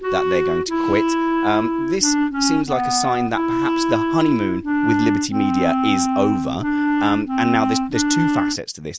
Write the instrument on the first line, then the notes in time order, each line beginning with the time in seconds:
clarinet
0.00 F#4
0.66 E4
1.99 D4
2.30 C#4
2.65 B3
3.32 E4
4.62 D4
5.27 C4
6.59 D4
7.24 C4
7.90 D4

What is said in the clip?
that they're going to quit. Um, this seems like a sign that perhaps the honeymoon with Liberty Media is over. Um, and now there's, there's two facets to this.